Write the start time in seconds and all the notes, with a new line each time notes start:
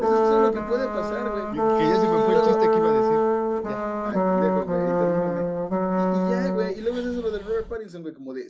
0.00 A3
0.53 G#3
1.56 A3
3.63 G#3
4.13 F#3
4.66 F3
5.69 F#3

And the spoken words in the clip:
Eso es todo lo que puede pasar, güey. Que ya se me Y fue el luego- chiste que iba a decir. Ya. Ay, pendejo, güey, interrúmpeme. Y, y ya, güey, y luego es eso lo del Robert Pattinson, güey, como de,